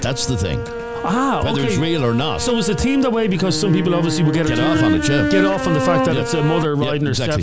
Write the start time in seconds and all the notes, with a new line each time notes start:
0.00 A#3
3.33 D#3
4.45 D#4
4.97 D4
5.55 C4
6.10 A#3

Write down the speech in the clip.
That's the thing. Ah, whether okay. it's real or not. So it's a team that way because some people obviously will get get off on it, yeah. Get off on the fact that Yeah. it's a mother riding her exactly.